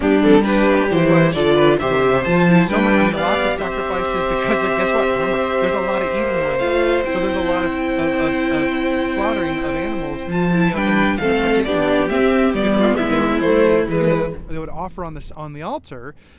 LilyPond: <<
  \new Staff \with { instrumentName = "violin" } { \time 4/4 \tempo 4 = 134 g'8 a'8 b'4 c''4 d''4 | e''4 a''4 g''4 f''4 | e''1~ | e''2~ e''8. f''4 g''16~ |
g''1~ | g''2. a''4 | g''4 f''4 d''4 e''4 | d''4 e''4 c''4 b'4 | }
  \new Staff \with { instrumentName = "violin" } { \time 4/4 d'4 g'2 a'8 b'8 | c''2 b'4 d''4 | c''1~ | c''1~ |
c''1~ | c''1 | b'4 a'4 g'2~ | g'8 f'8 e'2. | }
  \new Staff \with { instrumentName = "viola" } { \time 4/4 b8 c'8 d'4 e'4 f'4 | g'4 f'8 e'8 d'4 g'4~ | g'1~ | g'2~ g'8. f'4 e'16~ |
e'1~ | e'2. f'8 e'8 | d'4 c'4 d'4 c'4 | b2 a4 gis4 | }
  \new Staff \with { instrumentName = "cello" } { \time 4/4 g2 e4 d4 | c4 f4 g4 b4 | c'1~ | c'4.~ c'16 ais4 a4 c'16~ |
c'1~ | c'2. f4 | g4 a4 b4 c'4 | g4 gis4 a4 e4 | }
>>